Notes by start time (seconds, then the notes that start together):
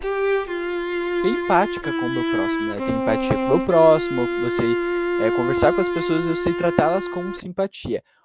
0.02 G4
0.47 F4
1.83 E4
2.78 C4
3.69 F4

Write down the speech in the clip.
bem empática com o meu próximo, né, tenho empatia com o meu próximo, eu sei, eh, conversar com as pessoas, eu sei tratá-las com simpatia.